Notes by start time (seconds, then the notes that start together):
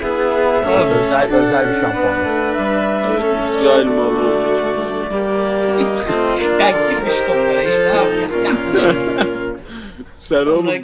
0.00 B3 E4 G#4 E5
0.63 A3 C#4 A4
1.27 D4 F#5
1.60 C#4
1.92 B3 B4
2.23 A3
2.53 G3 E5
3.16 A3 C#4 A4
3.53 D5
3.83 D3 A3 F#4
5.09 G3 A#3 G4
5.77 D#5
6.05 A3 C4 F4
6.38 A#3 D4 D5
6.70 D3 F4 A#4
7.01 D#3 G4 C5
7.31 C3
7.64 F3 F4 A4
7.98 D#4
8.29 A#2 C#4 F4 A#4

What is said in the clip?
Abi. Özel özel bir şampuandır. Evet İsrail malı olduğu için kullanıyorum. Ya girmiş toplara işte abi ya. Yapma. Sen Sonra- oğlum